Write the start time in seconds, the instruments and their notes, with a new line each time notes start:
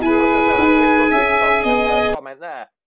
0.00 tuba E4, saxophone G#4, violin B4, oboe G#5
0.58 tuba D#4
1.10 tuba C#4, violin E5
1.62 tuba B3, violin D#5